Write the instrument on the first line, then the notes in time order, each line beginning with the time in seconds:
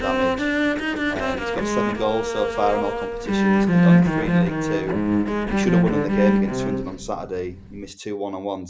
cello
0.00 C4
0.38 D4
0.79 D#4
0.97 D4
1.19 C4
1.37 A#3
1.59 G#3
1.95 A#3
3.28 G3
3.67 F3
4.06 D#3
4.27 F3
4.48 D#3
4.93 G#2
5.27 G#3
5.50 G3
5.67 F3
5.89 D3
6.08 G3
6.47 C3